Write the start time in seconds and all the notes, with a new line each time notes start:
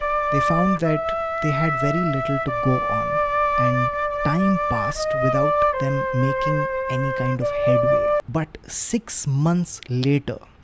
0.00 D5
0.83 E5
2.47 D5
4.94 D#5
5.33 D5
5.73 C5
7.40 D5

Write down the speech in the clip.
they found that they had very little to go on, and time passed without them making any kind of headway. But six months later,